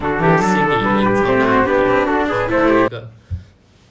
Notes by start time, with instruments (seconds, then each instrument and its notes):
0.00 cello D3, viola D4, trumpet F#4, flute A4
0.19 cello E3, trumpet G4
0.39 cello F#3, trumpet A4
0.63 cello D3
0.79 cello G3, flute B4
1.05 trumpet G4
1.26 cello A3, viola C4, flute C5
1.46 trumpet F#4
1.63 cello B3, viola D4, trumpet G4, flute B4
1.88 cello C4
2.05 cello D4, trumpet F#4, flute A4
2.28 trumpet G#4, flute B4
2.47 cello A3, viola E4, trumpet A4, flute C5
2.69 trumpet G4